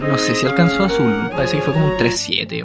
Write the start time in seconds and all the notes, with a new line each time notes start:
0.00 C4 D#4 G#4 D#5
0.40 C#4 F5
0.87 A#3 A#4 F#5
1.29 F3 G#4 C#5 G#5
1.73 F#3 F#4 A#5
1.95 F4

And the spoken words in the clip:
no sé si alcanzó azul. Parece que fue como un 3-7,